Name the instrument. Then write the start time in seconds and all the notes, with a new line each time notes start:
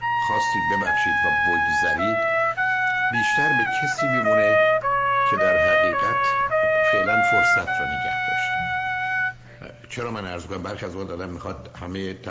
trumpet
0.00 A#5
0.85 G#5
1.98 E5
2.56 F#5
3.12 G#5
3.66 F#5
3.97 E5
4.23 D#5
4.82 C#5
5.36 D#5
5.92 C#5
6.50 D#5
7.05 F5
7.66 F#5